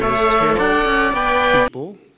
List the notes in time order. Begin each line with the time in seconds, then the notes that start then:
0.00 A3 A4 C#5 E5
0.57 D4 D5 F#5
0.85 C#4
1.13 B3 B4 G5